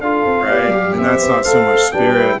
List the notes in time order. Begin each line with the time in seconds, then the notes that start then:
0.00 D4 F4 A4 F5
0.25 C4
0.47 B3 G4 D5
0.71 G3
0.95 C4 C5 E5
1.19 B3
1.44 A3 A4 F5
1.92 G3 D4 B4 G5
2.17 E4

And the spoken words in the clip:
right, mm. and that's not so much spirit.